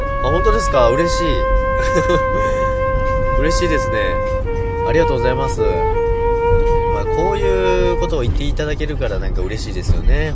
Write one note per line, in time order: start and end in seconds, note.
0.00 0.73 C#5
0.73 4.43 C5
4.44 5.56 A#4
5.56 5.93 A4
5.93 7.03 A#4
7.03 7.39 A4
7.39 8.13 A#4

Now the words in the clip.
あ本当ですか？嬉しい。嬉しいですね。ありがとうございます。まあ、こういうことを言っていただけるからなんか嬉しいですよね。